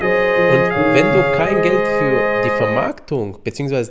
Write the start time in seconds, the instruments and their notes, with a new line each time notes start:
0.00 tuba F#3, trombone G#4, horn C5, trumpet D#5
0.36 tuba F3
0.70 tuba D#3, horn C#5, trumpet F5
1.09 tuba C#3
1.43 tuba G#3, horn C5, trumpet D#5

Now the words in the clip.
Und wenn du kein Geld für die Vermarktung bzw.